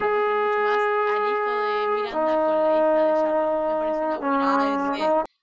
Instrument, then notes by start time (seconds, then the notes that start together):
trombone
0.00 G#4
2.12 D#4
4.20 C#4
4.99 D#4